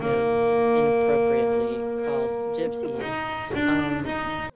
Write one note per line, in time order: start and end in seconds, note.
0.00 3.00 A#3
3.01 3.51 D#4
3.54 4.04 D4
4.04 4.50 D#4